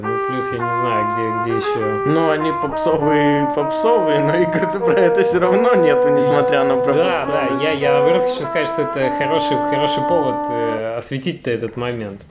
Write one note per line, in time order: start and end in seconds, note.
0.03 0.59 G4
0.59 1.49 F4
1.49 1.63 G4
1.63 1.78 G#4
1.80 2.39 G4
2.39 2.69 F4
2.71 2.99 D#4
2.99 3.58 D4
3.58 4.78 D#4
4.78 5.38 A#3
5.39 7.19 B3
7.24 7.79 C#4
7.79 8.39 B3
8.42 9.00 E4
9.00 10.80 D4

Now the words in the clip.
Ну, плюс я не знаю, где, где еще. Ну, они попсовые, попсовые, но игр-то про это все равно нету, несмотря на про Да, да, я, я наоборот хочу сказать, что это хороший, хороший повод э, осветить-то этот момент.